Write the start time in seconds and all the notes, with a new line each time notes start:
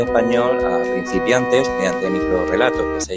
0.00 B3 F#4 D#5
1.03 F#4 B4
2.03 D#4 G4 A#4